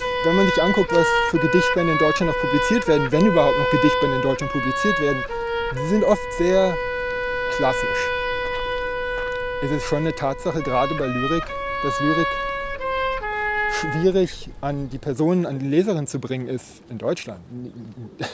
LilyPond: \new Staff \with { instrumentName = "oboe" } { \time 4/4 \tempo 4 = 136 b'2 ais'4 b'4 | cis''4 b'4. ais'8 b'4~ | b'2 cis''2 | ais'4 b'2.~ |
b'1~ | b'1 | cis''4 dis''4 cis''2~ | cis''4 c''4 gis'2 | }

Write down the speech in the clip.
wenn man sich anguckt, was für Gedichtbände in Deutschland noch publiziert werden, wenn überhaupt noch Gedichtbände in Deutschland publiziert werden, die sind oft sehr klassisch. Es ist schon eine Tatsache, gerade bei Lyrik, dass Lyrik schwierig an die Personen, an die Leserin zu bringen ist in Deutschland.